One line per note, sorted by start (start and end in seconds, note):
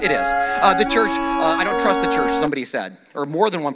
0.00 0.82 C#4
0.00 1.65 C#4
0.00 0.83 G#4
0.00 0.45 F5
0.45 0.85 F#5
0.84 1.68 E4
0.84 2.48 C#5
0.84 1.65 G#5
1.65 2.48 A#3
1.65 2.48 C#4
1.65 2.47 F#5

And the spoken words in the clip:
It is. Uh, the church, uh, I don't trust the church, somebody said, or more than one